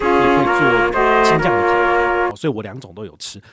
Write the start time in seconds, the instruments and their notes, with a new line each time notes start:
0.00 cello C#4, saxophone F4, trumpet G#4, flute C#5
0.45 cello A#3, trumpet A#4
0.92 cello A3, saxophone F#4, trumpet C5, flute D#5
1.38 cello A#3, saxophone F4, trumpet A#4, flute C#5